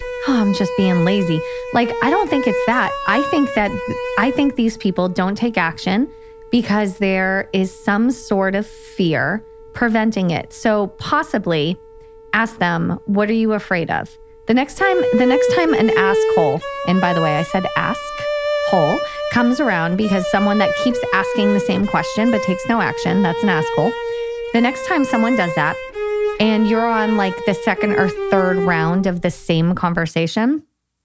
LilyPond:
\new Staff \with { instrumentName = "violin" } { \time 4/4 \tempo 4 = 66 b'2 ais'8 b'8 cis''4 | b'4 a'2.~ | a'1~ | a'1~ |
a'16 b'4 a'4 cis''4 d''8.~ | d''2 dis''16 d''8. b'4 | c''4 ais'2 c''4~ | c''8 gis'8 ais'4. gis'8 g'4 | }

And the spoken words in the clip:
oh, I'm just being lazy. Like, I don't think it's that. I think that, I think these people don't take action because there is some sort of fear preventing it. So possibly ask them, what are you afraid of? The next time, the next time an ask hole, and by the way, I said ask hole comes around because someone that keeps asking the same question but takes no action, that's an ask hole. The next time someone does that and you're on like the second or third round of the same conversation,